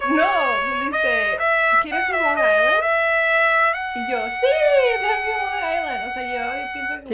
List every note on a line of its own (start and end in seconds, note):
0.00 0.91 C#5
0.91 1.38 D#5
1.38 1.85 E5
1.90 2.12 F#5
2.12 2.35 E5
2.35 2.81 D#5
2.81 3.73 E5
3.73 7.01 F#5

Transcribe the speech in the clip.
No, me dice, ¿quieres un Long Island? Y yo, sí, denme un Long Island. O sea, yo, yo pienso que.